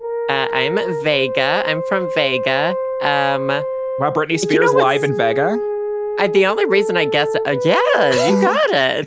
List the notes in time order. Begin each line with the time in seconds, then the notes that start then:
0.00 A#4
1.10 C5
4.30 G#4
6.45 A4
7.49 B4